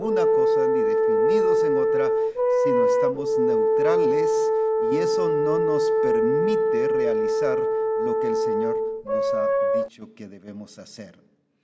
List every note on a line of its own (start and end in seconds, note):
0.00 2.35 A4
2.35 3.14 B4
3.15 9.05 A4
9.05 9.84 C#5